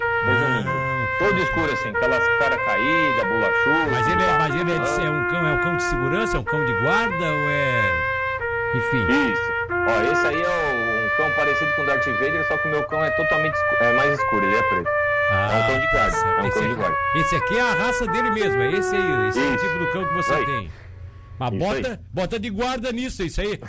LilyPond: \new Staff \with { instrumentName = "trumpet" } { \time 4/4 \tempo 4 = 93 ais'4 c''2 ais'4 | c''4 ais'4 a'4 f'4~ | f'2 ais'4 c''4~ | c''4 ais'2 f'4 |
d''1 | dis''4 d''4 c''4 d''4 | e''4 a'8 b'8 cis''4 b'4 | a'8 g'8 fis'4 b'4 cis''4 | }